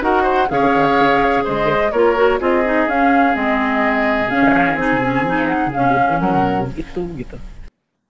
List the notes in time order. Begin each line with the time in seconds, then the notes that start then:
0.00 D#4 F#4 A#4 F#5
0.22 C5
0.48 C#4 G#4 C#5 F5
1.44 G#3 C5 D#5
1.91 A#3 F4 A#4 C#5
2.15 F#4
2.39 C4 F4 G#4 D#5
2.65 D#4
2.87 C#4 F5
3.33 G#3 C4 D#5
4.28 C#4 F5
4.74 C4 D#4 G#5
5.01 C#4
5.25 D#4
5.47 F#5
5.72 C#4 F5
6.19 F#3 A#4 F#5